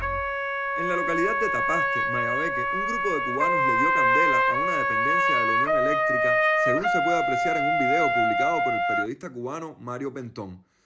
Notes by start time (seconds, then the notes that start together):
0.00 C#5
3.39 C5
4.52 C#5
5.66 D#5
6.83 F5